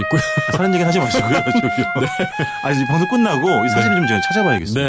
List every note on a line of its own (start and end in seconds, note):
0.00 0.57 D#5
0.61 2.02 F5
2.02 2.31 F#5
2.31 3.45 G#5
3.46 4.02 F5
4.02 4.58 G5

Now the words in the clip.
있고요. 사는 얘기는 하지 마시고요. 저기요. 아, 이제 방송 끝나고 이 사진을 좀 제가 찾아봐야겠습니다.